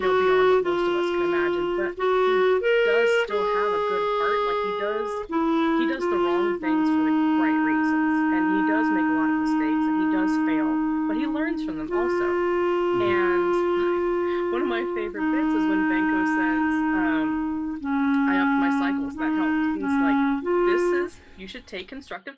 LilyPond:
\new Staff \with { instrumentName = "clarinet" } { \time 4/4 \tempo 4 = 91 fis'4 f'2 fis'4 | ais'4 gis'2. | e'4 f'4 dis'2~ | dis'1~ |
dis'2 f'2~ | f'2. dis'4~ | dis'2. cis'4~ | cis'4 dis'4 cis'4 f'4 | }